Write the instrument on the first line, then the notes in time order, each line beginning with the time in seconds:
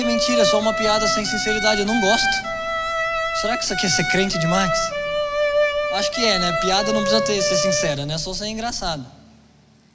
violin
0.00 D5
0.62 E5
1.24 F#5
1.86 G5
2.43 E5
3.68 F#5
4.32 E5
4.90 D5
6.13 E5
6.75 C#5
7.36 D5